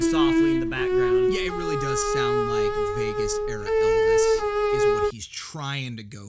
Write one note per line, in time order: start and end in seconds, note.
0.00 0.73 E4
0.75 1.48 F#4
1.48 3.66 G#4
3.66 4.38 A4
4.38 5.11 G#4